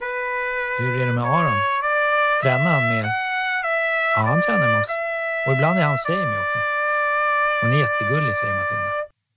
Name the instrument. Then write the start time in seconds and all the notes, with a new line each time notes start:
trumpet
0.00 B4
1.23 C#5
1.82 D5
2.42 E5
3.03 F#5
3.63 E5
4.25 D5
4.88 E5
6.04 D5